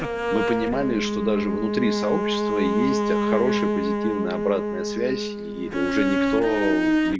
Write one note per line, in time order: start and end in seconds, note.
0.00 0.71 A#3
0.71 5.71 G#3
5.73 6.42 C#4
6.42 7.14 D#4